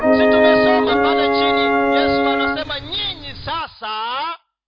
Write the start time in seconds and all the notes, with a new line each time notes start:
0.00 C4 D#4 G#4 D#5
0.88 C#4 F5